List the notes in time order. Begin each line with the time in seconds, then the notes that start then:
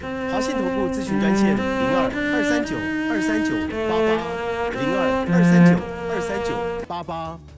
0.01 C4
1.06 G3
1.57 C4
2.13 D4
2.63 D#4
3.71 A3
4.19 A#3
4.74 C4
5.27 F3
5.78 A#3